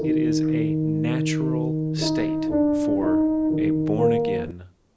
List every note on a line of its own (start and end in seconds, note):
0.00 1.98 D#3
2.01 2.50 D#4
2.50 3.00 D4
3.01 3.50 D#4
3.50 3.97 D#3
3.97 4.47 A#3